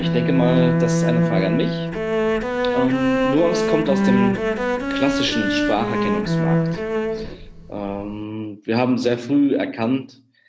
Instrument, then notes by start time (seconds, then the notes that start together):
cello
0.00 E3
1.94 A3
2.41 B3
2.91 C4
3.37 A3
3.87 G3
4.36 A3
4.57 B3
4.80 C#4
5.29 D4
5.76 G#3
6.26 E3
6.75 A3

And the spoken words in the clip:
Ich denke mal, das ist eine Frage an mich. Ähm, Nuance kommt aus dem klassischen Spracherkennungsmarkt. Ähm, wir haben sehr früh erkannt,